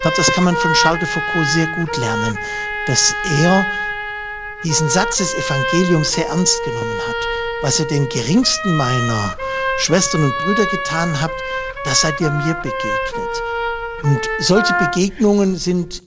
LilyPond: \new Staff \with { instrumentName = "oboe" } { \time 4/4 \tempo 4 = 128 c''4 ais'4 gis'2 | ais'4 gis'2.~ | gis'2 ais'4 c''4~ | c''4 ais'2.~ |
ais'2 dis''2 | c''4 cis''2. | c''4 cis''4 f'4 c''4 | ais'2 a'4 f'4 | }